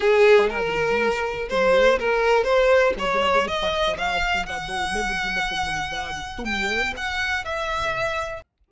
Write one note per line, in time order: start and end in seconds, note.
0.00 0.49 G#4
0.49 1.48 A#4
1.49 1.98 C5
1.99 2.44 A#4
2.44 2.93 C5
2.98 3.47 C#5
3.47 3.97 D#5
3.98 4.46 F5
4.46 6.44 F#5
6.44 6.94 G5
6.96 7.44 F#5
7.44 8.42 E5